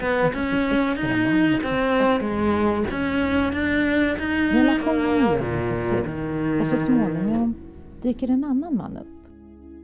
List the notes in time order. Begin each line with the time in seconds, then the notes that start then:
0.00 B3
0.33 C#4
0.96 D#4
1.62 C4
2.20 G#3
2.90 C#4
3.53 D4
4.18 D#4
4.80 A#3
5.39 A#2
6.05 D#3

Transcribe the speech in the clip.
jag har fått en extra mamma och pappa. Relationen med Jörgen tar slut och så småningom dyker en annan man upp.